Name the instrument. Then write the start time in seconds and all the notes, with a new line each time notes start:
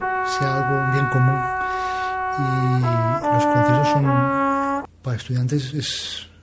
trombone
0.00 F#4
2.82 E4
3.22 D4
4.03 C#4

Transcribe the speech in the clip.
sea algo, un bien común y los conciertos son para estudiantes es,